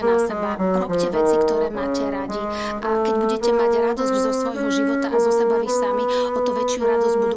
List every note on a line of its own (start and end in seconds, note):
0.01 0.28 A#3
0.28 0.56 G#3
0.57 0.85 F#3
0.87 1.11 F3
1.11 1.68 D#3
1.73 2.27 C#3
2.27 2.81 G#3
2.81 3.38 A3
3.40 3.96 A#3
3.96 4.52 C4
4.53 5.10 C#4
5.10 5.64 A#3
5.64 6.77 B3
6.79 7.35 A#3